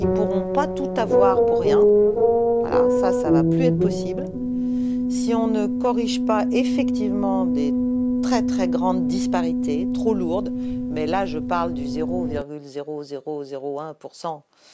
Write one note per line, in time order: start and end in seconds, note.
0.00 1.08 F#3
1.10 1.34 B3
1.34 1.61 A#3
1.64 2.15 G#3
2.15 2.69 A#3
2.72 3.25 B3
3.25 3.78 E3
3.78 4.32 F#3
4.32 12.42 B3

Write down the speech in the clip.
ne pourront pas tout avoir pour rien, voilà, ça, ça va plus être possible. Si on ne corrige pas effectivement des très très grandes disparités, trop lourdes, mais là je parle du 0,0001%